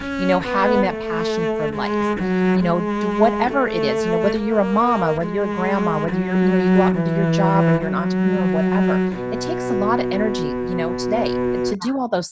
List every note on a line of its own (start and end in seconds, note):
0.00 0.42 C#4
0.43 0.86 B3
0.86 1.73 A3
1.73 2.16 G#3
2.19 2.59 F#3
2.59 3.46 G#3
3.49 4.35 A3
4.35 5.21 A#3
5.21 6.08 G#3
6.10 6.94 F#3
6.94 7.81 E3
7.81 9.11 F#3
9.13 11.74 B2